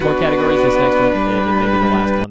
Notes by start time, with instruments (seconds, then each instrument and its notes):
0.00 cello B3, viola D4, violin F#4 B4
1.13 cello G3, violin B4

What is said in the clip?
more categories. This next one, it, it may be the last one